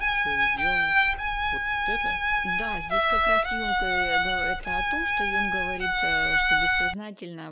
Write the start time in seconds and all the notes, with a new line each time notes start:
0.00 G#5
0.57 G5
1.18 G#5
2.90 E5
3.44 F#5
4.64 G#5
5.79 F#5